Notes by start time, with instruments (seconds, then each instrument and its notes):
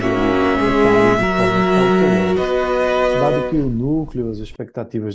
0.00 cello A#3, viola C#4, violin F#4 E5
0.58 cello G#3, violin G#4
1.18 cello F#3, viola F#4, violin A#4
2.36 cello B3, violin B4 D#5